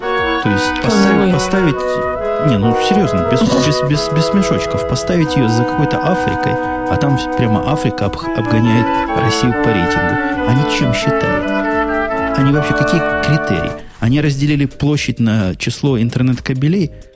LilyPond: <<
  \new Staff \with { instrumentName = "flute" } { \time 4/4 \tempo 4 = 139 fis''1 | dis''4 e''4 fis''4 e''4 | dis''4 e''2. | fis''1~ |
fis''2. gis''4 | a''4 g''8 fis''2~ fis''8~ | fis''4 e''4 d''8 e''4.~ | e''4 d''2. | }
  \new Staff \with { instrumentName = "oboe" } { \time 4/4 cis''4 b'4 cis''4 b'8 ais'8 | b'1~ | b'1~ | b'1~ |
b'1 | a'8 b'8 cis''4 a'2 | b'4. a'4 b'8 a'8 g'8 | a'8 e'8 fis'2. | }
  \new Staff \with { instrumentName = "clarinet" } { \time 4/4 fis'8 e'8 dis'4 cis'4 fis'4~ | fis'4 gis'4 fis'4 gis'4 | fis'4 gis'2. | dis'1~ |
dis'2. e'4~ | e'2 d'2~ | d'4. cis'8 d'2 | cis'4 a2. | }
  \new Staff \with { instrumentName = "bassoon" } { \time 4/4 ais4 b4 ais4 fis4 | b4 gis4 dis4 gis8 ais8 | b4 e2. | b1~ |
b2. e'8 d'8 | cis'4 a4 d4 d'8 cis'8 | b8 a8 g8 a8 fis8 g8 a4 | a,4 d2. | }
>>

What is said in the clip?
То есть поставить, поставить не, ну серьезно, без, без, без, без смешочков, поставить ее за какой-то Африкой, а там прямо Африка об- обгоняет Россию по рейтингу. Они чем считали? Они вообще какие критерии? Они разделили площадь на число интернет-кабелей?